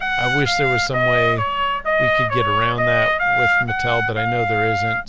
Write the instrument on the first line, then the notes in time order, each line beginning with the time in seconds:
trumpet
0.00 F#5
0.45 F5
0.92 D#5
1.37 C#5
1.84 D#5
2.29 C#5
2.77 D#5
3.19 F5
3.67 F#5
4.15 F5